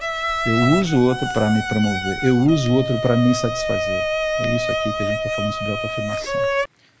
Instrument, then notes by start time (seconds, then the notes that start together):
violin
0.00 E5
0.86 F#5
2.47 D#5
6.25 C#5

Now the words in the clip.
Eu uso o outro para me promover, eu uso o outro para me satisfazer. É isso aqui que a gente está falando sobre autoafirmação.